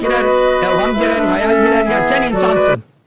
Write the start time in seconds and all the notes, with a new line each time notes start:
0.00 B3 F#4 B4 D#5
0.93 G#3 E4 E5
1.15 D4
1.39 A3 C#4 A4
1.84 E3 B3 G#4
2.30 F#3 F#4 A4 D5
2.54 G#3 B4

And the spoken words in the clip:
girer, evham girer, hayal girer. Yani sen insansın.